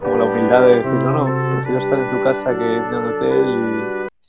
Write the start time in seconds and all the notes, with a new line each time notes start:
0.01 G3 B3 D4 G4
0.81 C3 C4 E4
1.22 F#4 A4
1.62 G3 D4 G4 B4
2.47 F#3 F#4 A4
2.87 A4
3.27 G3 G4 B4
3.71 F#4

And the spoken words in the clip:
Como la humildad de decir, no, no, prefiero estar en tu casa que irme a un hotel y...